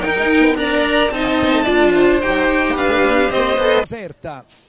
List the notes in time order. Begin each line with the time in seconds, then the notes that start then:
0.00 D#4 A#4 G5
0.55 D4 A#4 D5 A#5
1.10 C4 D#4 D#5 A5
1.63 D4 F4 D5
1.93 C5
2.21 D#4 G4 G5
2.76 D4 B4 F5
3.30 C4 C5 D#5
3.57 B3 A4